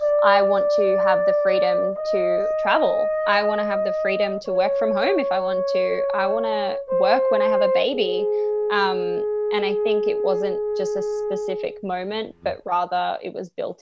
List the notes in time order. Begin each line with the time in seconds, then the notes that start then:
0.00 D5
1.96 D#5
4.44 C#5
6.87 C5
7.90 G#4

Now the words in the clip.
I want to have the freedom to travel. I want to have the freedom to work from home if I want to. I want to work when I have a baby. Um, and I think it wasn't just a specific moment, but rather it was built